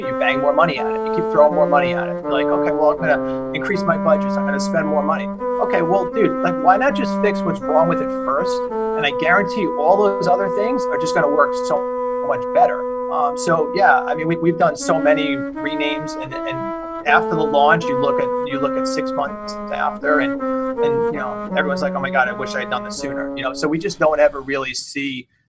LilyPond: \new Staff \with { instrumentName = "bassoon" } { \time 4/4 \tempo 4 = 81 c'4 a4 f4 d4 | c4 g2~ g16 b8.~ | b16 c'4 g4 c'4 b8 a16~ | a16 b2.~ b8.~ |
b1 | cis'4 dis'4 e'4 a4 | b4 c'4 gis4 cis'8 c'8 | ais8 gis8 fis4 gis4 cis4 | }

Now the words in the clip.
You bang more money at it. You keep throwing more money at it. You're like, okay, well, I'm going to increase my budgets. I'm going to spend more money. Okay, well, dude, like, why not just fix what's wrong with it first? And I guarantee you, all those other things are just going to work so much better. Um, so yeah, I mean, we, we've done so many renames, and and after the launch, you look at you look at six months after, and and you know everyone's like, oh my god, I wish I had done this sooner. You know, so we just don't ever really see